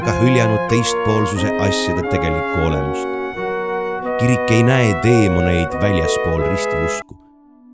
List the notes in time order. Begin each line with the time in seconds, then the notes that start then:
0.00 F3 F4 C5 G#5
0.68 A#3 A#4 C#5
1.35 C4 D#4 G#4 D#5
2.02 C#4 F5
2.67 A#3 F#4 F#5
3.34 F#3 F#4 A#4
4.02 B3 B4 D#5
4.71 E5
5.02 A#3 C#5 F#5
5.68 B3 B4 D#5
6.02 A3
6.33 G#3 E5
6.40 G#4